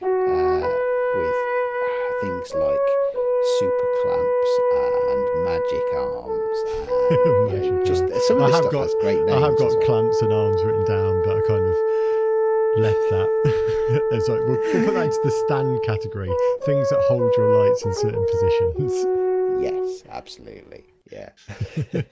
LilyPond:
\new Staff \with { instrumentName = "horn" } { \time 4/4 \tempo 4 = 96 fis'4 b'2. | cis''4 b'2.~ | b'2 a'4 b'4 | fis'4 b'4 a'2~ |
a'1~ | a'1~ | a'2 b'8 cis''4 b'8~ | b'8 ais'16 gis'16 ais'4 fis'2 | }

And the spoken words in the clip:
uh, with uh, things like super clamps and magic arms and magic know, just arms. some of this stuff got, has great names. I have got well. clamps and arms written down, but I kind of left that. Sorry, we'll, we'll put that into the stand category. Things that hold your lights in certain positions. Yes, absolutely. Yeah.